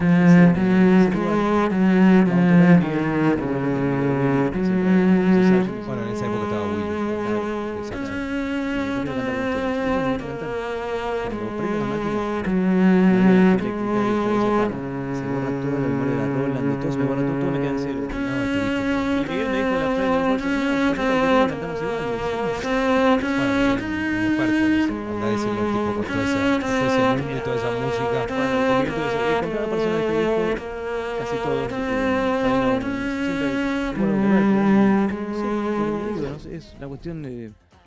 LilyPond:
\new Staff \with { instrumentName = "cello" } { \time 4/4 \tempo 4 = 53 f8 fis8 gis8 fis8 f8 dis8 cis4 | fis4 gis2 cis'4 | c'4 ais4 gis4 fis4 | gis4 cis2. |
cis'4 c'4 cis'8 c'8 ais4 | c'8 cis'8 dis'4 gis4 cis'8 c'8 | ais4 c'8 ais8 a4 ais4 | c'4 cis'4 g4 gis4 | }